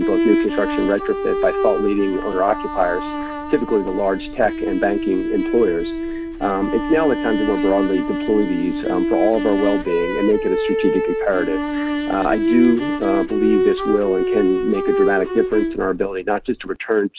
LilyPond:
\new Staff \with { instrumentName = "viola" } { \time 4/4 \tempo 4 = 122 e'4 d'4 g'2 | d'1~ | d'4 e'2.~ | e'4 d'2.~ |
d'2 e'4 d'4 | b'4 a'2 d'4~ | d'4 e'4 d'8 e'8 fis'4 | g'8 fis'4. g'4 fis'8 e'8 | }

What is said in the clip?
both new construction retrofit by thought leading owner occupiers, typically the large tech and banking employers, um, it's now the time to more broadly deploy these um, for all of our well-being and make it a strategic imperative. Uh, I do uh, believe this will and can make a dramatic difference in our ability not just to return